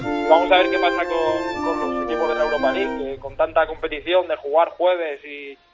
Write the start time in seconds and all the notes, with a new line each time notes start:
0.00 D4 F4 A4 F5
0.50 E4 G4 C5 G5
1.02 F4 A5
1.27 E4
1.53 D4 D5
1.80 C4
2.05 A#3 G5
2.55 C4 E4 C5
2.82 A#4